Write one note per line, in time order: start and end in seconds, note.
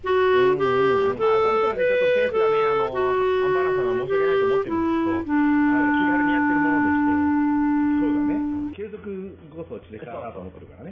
0.03 0.57 F#4
0.57 1.15 G4
1.17 1.75 A4
1.76 2.31 B4
2.31 2.89 A4
2.92 4.06 F#4
4.06 4.64 G4
4.66 5.24 E4
5.24 8.73 D4